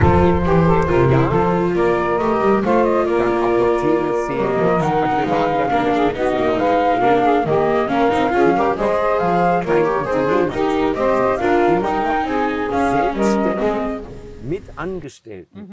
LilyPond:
<<
  \new Staff \with { instrumentName = "flute" } { \time 4/4 \tempo 4 = 137 c''1 | d''4 dis''4 f''8 dis''8 d''4~ | d''2 dis''4 fis''4 | f''2 dis''4 f''4~ |
f''4 dis''4 f''2 | dis''4 f''4 cis''4 c''4 | ais'4 dis''4 f''4 g''4 | gis''4 f''4 dis''2 | }
  \new Staff \with { instrumentName = "saxophone" } { \time 4/4 a'4 g'8 a'8 ais'4 a'4 | ais'2 c''4 ais'4~ | ais'1 | b'4 ais'8 gis'8 fis'4 b'4 |
ais'8 gis'8 g'4 ais'4 gis'8 ais'8 | c''2 ais'4 dis'8 f'8 | g'4 c''4 ais'2 | gis'2 ais'4 gis'4 | }
  \new Staff \with { instrumentName = "viola" } { \time 4/4 f'4 g'4 f'8 e'8 f'4~ | f'4 g'4 f'2~ | f'2 ais4 dis'4~ | dis'4 d'4 dis'2 |
d'4 ais4 cis'8 dis'8 f'8 g'8 | gis'2 f'8 g'8 gis'4 | dis'4 g'4 f'4 dis'4~ | dis'4 cis'2 c'4 | }
  \new Staff \with { instrumentName = "double bass" } { \time 4/4 f4 e4 c4 f4 | ais4 a8 g8 a4 ais4~ | ais2 fis8 f8 dis4 | gis4 ais4 b8 ais8 gis4 |
ais4 dis4 ais8 c'8 cis'4 | gis4 f4 ais4 c'8 d'8 | dis'4 c'4 d'4 dis'4 | c'4 cis'4 g4 gis4 | }
>>